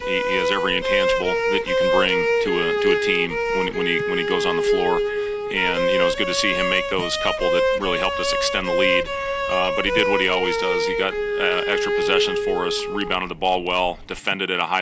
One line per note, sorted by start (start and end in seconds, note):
0.00 0.81 B4
0.81 1.22 C5
1.22 1.63 A#4
1.66 2.06 C5
2.06 2.45 A#4
2.45 3.27 G#4
3.29 3.70 A#4
3.72 5.54 G#4
5.54 5.73 A#4
5.73 6.14 C5
6.14 6.96 C#5
6.99 7.38 D#5
7.38 7.80 C5
7.81 8.63 C#5
8.63 9.04 C5
9.05 9.85 C#5
9.85 10.24 B4
10.24 11.07 A#4
11.09 13.15 G#4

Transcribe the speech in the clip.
He, he, has every intangible that you can bring to a to a team when when he when he goes on the floor and you know it's good to see him make those couple that really helped us extend the lead. Uh, but he did what he always does. He got uh, extra possessions for us, rebounded the ball well, defended at a high